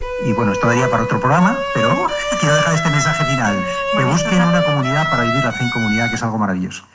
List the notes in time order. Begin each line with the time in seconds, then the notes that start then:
0.01 B4
1.38 C#5
2.08 D5
2.73 E5
3.45 C#5
4.15 D5
4.82 E5
5.50 F#5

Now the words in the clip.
Y bueno, esto daría para otro programa, pero quiero dejar este mensaje final. Que busquen una comunidad para vivir la fe en comunidad, que es algo maravilloso.